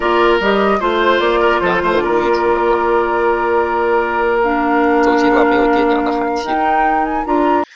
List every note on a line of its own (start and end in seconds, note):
0.00 0.40 A#3
0.00 0.40 F4
0.00 0.78 A#4
0.00 0.36 D5
0.40 0.80 G3
0.40 0.79 G4
0.40 0.81 D#5
0.79 1.19 A3
0.79 4.42 F4
0.79 1.39 C5
0.79 1.20 C5
1.19 1.59 A#3
1.19 1.60 D5
1.39 1.60 A#4
1.60 1.81 F3
1.60 1.82 A4
1.60 1.97 C5
1.81 2.02 A3
1.81 2.03 C5
1.97 6.43 A#3
1.97 7.64 A#4
1.97 4.39 D5
4.43 6.44 D4
4.43 6.44 F5
6.43 7.23 D#4
6.43 7.24 D#4
6.43 7.04 G5
7.04 7.24 G#5
7.25 7.64 D4
7.25 7.64 F4
7.25 7.64 A#5